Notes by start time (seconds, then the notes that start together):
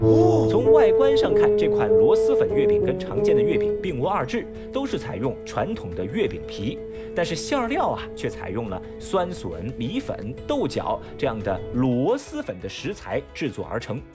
0.00 A2
0.64 A3
1.28 G#3
1.86 A3
2.49 G#3
2.80 F#3
3.15 G#3
3.76 A3